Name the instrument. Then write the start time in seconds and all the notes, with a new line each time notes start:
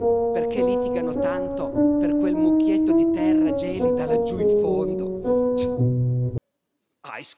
tuba
0.00 A#3
0.55 B3
1.14 C#4
1.75 D4
2.33 D#4
2.87 E4
3.17 D#4
3.46 C#4
3.79 B3
4.07 A#3
4.37 G#3
4.65 F#3
5.24 B3
5.77 B2